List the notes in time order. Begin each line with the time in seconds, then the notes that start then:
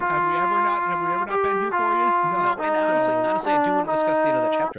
0.00 F4
1.29 G4
1.71 F4
2.58 D#4
3.44 D4
3.86 D#4